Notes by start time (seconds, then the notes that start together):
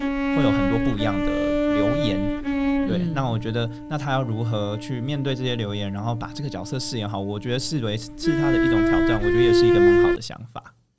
0.00 C#4
0.98 D4
2.43 C#4
2.91 D4
8.23 E4
9.20 F4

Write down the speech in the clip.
会有很多不一样的留言。对，那我觉得，那他要如何去面对这些留言，然后把这个角色饰演好？我觉得视为是他的一种挑战，我觉得也是一个蛮好的想法。